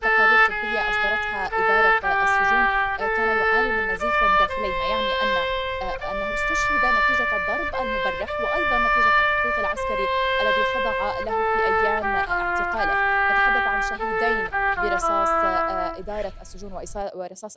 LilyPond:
\new Staff \with { instrumentName = "oboe" } { \time 4/4 \tempo 4 = 120 a'4 gis'2 a'4 | g'2 a'2 | d''4 c''2. | d''2.~ d''8 c''8~ |
c''8 d''2. c''8~ | c''2~ c''8 a'4. | g'8 f'4 g'2~ g'8 | a'4 g'8 f'8 e'2 | }